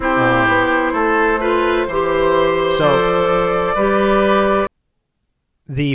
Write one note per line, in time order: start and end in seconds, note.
0.00 0.46 C4
0.00 1.40 E4
0.00 0.93 G4
0.00 2.82 C5
0.48 0.93 B3
0.93 1.87 A3
0.93 1.39 A4
1.39 1.87 F4
1.39 1.86 B4
1.87 2.80 E3
1.87 2.83 G4
1.87 3.74 C5
2.80 3.74 F3
2.80 3.77 A4
2.80 4.67 D5
3.74 4.67 G3
3.74 4.67 G4
3.74 4.67 B4